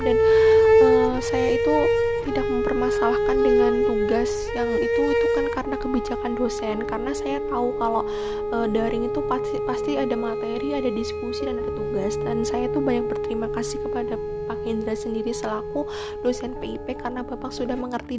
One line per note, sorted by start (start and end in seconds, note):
0.00 1.11 A4
1.14 2.25 A#4
2.26 4.46 G#4
4.46 5.58 A#4
5.61 17.81 G#4